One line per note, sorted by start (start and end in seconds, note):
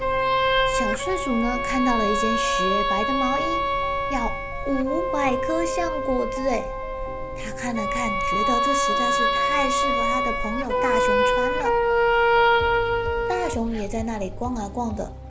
0.00 0.97 C5
0.98 4.85 C#5
4.85 7.74 C5
7.74 10.64 C#5
10.68 11.63 B4
11.63 13.57 A#4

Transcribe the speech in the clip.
小睡鼠呢，看到了一件雪白的毛衣，要五百颗橡果子哎。他看了看，觉得这实在是太适合他的朋友大熊穿了。大熊也在那里逛啊逛的。